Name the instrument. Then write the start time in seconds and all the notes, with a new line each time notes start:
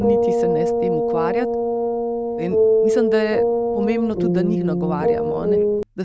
tuba
0.00 A#3
2.50 A3
3.31 A#3
4.16 F3
5.00 A#3
5.41 G#3